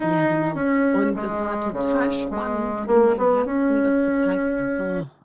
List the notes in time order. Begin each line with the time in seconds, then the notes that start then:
0.00 D#4
0.54 C#4
1.15 G#3
1.73 C#3
2.30 G#3
2.86 A#3
3.17 B3
3.45 C#4